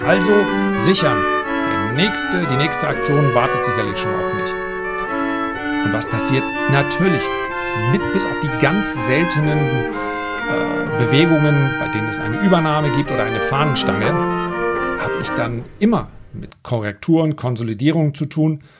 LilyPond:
<<
  \new Staff \with { instrumentName = "oboe" } { \time 4/4 \tempo 4 = 124 b'4. cis''8 d''4 e''4 | fis''4 e''8 d''8 cis''4 d''4 | cis''2 d''8 e''4 fis''8~ | fis''8 a''2 g''4 a''8~ |
a''8 ais''4 g''4 gis''4 g''8~ | g''8 f''2 g''4.~ | g''4. f''8 g''16 ais''8. g''4 | f''8 dis''8 d''8 dis''8 d''4 c''8 d''16 dis''16 | }
  \new Staff \with { instrumentName = "trumpet" } { \time 4/4 fis'4 g'4 a'2~ | a'4 b'4 cis''4. b'8 | a'1~ | a'4. d''4. c''4~ |
c''8 ais'2 c''4 g'8~ | g'8 c''4 ais'2~ ais'8~ | ais'2. dis''8 d''8 | c''8 ais'8 a'4 ais'2 | }
  \new Staff \with { instrumentName = "clarinet" } { \time 4/4 d'4. e'8 fis'4 e'4 | d'8 cis'8 b4 fis'2~ | fis'2~ fis'8 e'4 d'8~ | d'8 e'4 f'4 g'4 f'8~ |
f'4. dis'2~ dis'8~ | dis'4. d'4 dis'4.~ | dis'2~ dis'8 f'8 g'4 | c'4 f'2 g'8 dis'8 | }
  \new Staff \with { instrumentName = "double bass" } { \time 4/4 b8 a8 g4 d'4 cis'4 | d'4 gis4 ais4 b4 | fis2~ fis8 cis'4 d'8~ | d'8 cis'4 d'4 e'4 f'8~ |
f'8 d'4 dis'4 c'4 ais8~ | ais8 gis4 ais4 dis4.~ | dis4. dis'4 d'8 c'8 ais8 | a8 g8 f4 ais8 c'8 dis'8 c'8 | }
>>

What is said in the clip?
Also sichern. Der nächste, die nächste Aktion wartet sicherlich schon auf mich. Und was passiert? Natürlich, mit bis auf die ganz seltenen äh, Bewegungen, bei denen es eine Übernahme gibt oder eine Fahnenstange, habe ich dann immer mit Korrekturen, Konsolidierungen zu tun